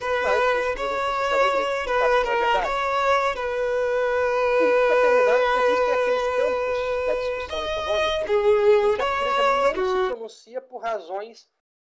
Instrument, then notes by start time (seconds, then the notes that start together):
violin
0.00 B4
0.76 C#5
1.86 B4
2.24 A#4
2.63 C#5
3.35 B4
7.49 D#5
8.27 G#4
8.99 C#5
9.75 F#4